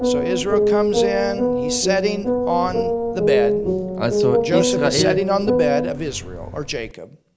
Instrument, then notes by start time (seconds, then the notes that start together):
tuba
0.00 B3
0.49 G#3
0.93 A#3
1.37 B3
1.83 F#3
2.24 B3
2.73 A#3
3.18 G#3
3.65 F#3
4.09 G#3
4.31 A#3
4.51 B3
4.97 F#3
5.46 B3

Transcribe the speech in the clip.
So, Israel comes in, he's sitting on the bed. Also Joseph is Israel, sitting on the bed of Israel, or Jacob.